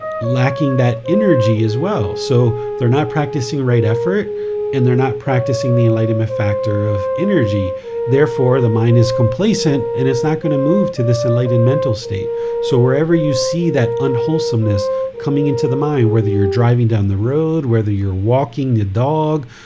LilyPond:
\new Staff \with { instrumentName = "horn" } { \time 4/4 \tempo 4 = 115 dis''8 cis''4. c''4 gis'4~ | gis'2. ais'4 | gis'2 cis''2 | c''2. ais'4~ |
ais'4 c''4 ais'2 | c''4 d''4 c''4 ais'4~ | ais'4 c''4 ais'2 | c''4 ais'4. gis'8 g'4 | }